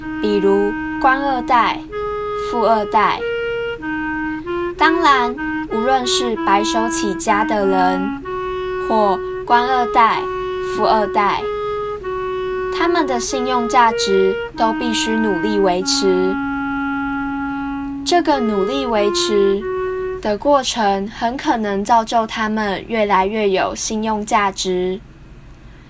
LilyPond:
\new Staff \with { instrumentName = "clarinet" } { \time 4/4 \tempo 4 = 95 dis'2. gis'4~ | gis'4 ais'4 dis'4 f'8 fis'8 | gis'8 dis'8 gis'8 fis'8 e'4. dis'8 | cis'4 fis'2 gis'4 |
fis'2 gis'4 fis'4~ | fis'4 gis'4 ais'4 dis'4~ | dis'4 cis'2.~ | cis'4 gis'4 f'4 fis'4 | }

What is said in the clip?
比如官二代、富二代。当然，无论是白手起家的人或官二代。富二代，他们的信用价值都必须努力维持。这个努力维持的过程，很可能造就他们越来越有信用价值。